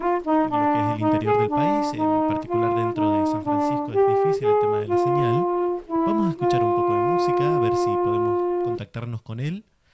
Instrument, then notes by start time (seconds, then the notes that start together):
saxophone
0.00 F4
0.24 D#4
0.48 D4
0.98 D#4
1.24 G#4
1.47 D4
1.95 D#4
2.45 F4
2.93 D#4
3.42 D4
3.90 G4
4.39 G#4
4.84 F4
5.86 E4
6.35 F4